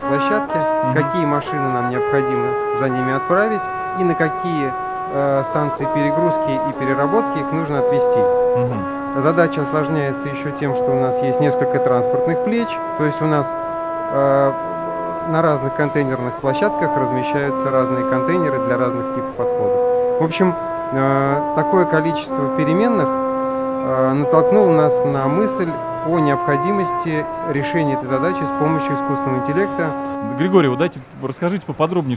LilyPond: \new Staff \with { instrumentName = "trombone" } { \time 4/4 \tempo 4 = 62 cis'8 dis'8 e'8 fis'8 gis'4 fis'4~ | fis'4. e'8 dis'4 cis'4 | b4 cis'2 b4~ | b4 e'2.~ |
e'4 d'4 c'2 | b4 e'4 d'4 c'4~ | c'4 b4 c'8 e'8 f'4 | e'8 d'8 cis'2. | }